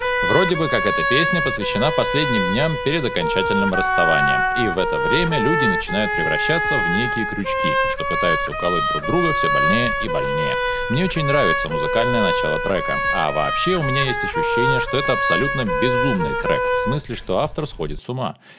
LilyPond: \new Staff \with { instrumentName = "oboe" } { \time 4/4 \tempo 4 = 113 b'4 cis''2 b'4~ | b'2 ais'4 fis'4~ | fis'4 ais'4 a'4 gis'4~ | gis'2 c''4 cis''4 |
dis''4 cis''2 b'4~ | b'4 cis''4 b'2 | cis''4 dis''4 cis''8 gis'8 ais'4 | cis''4. b'4 ais'8 b'4 | }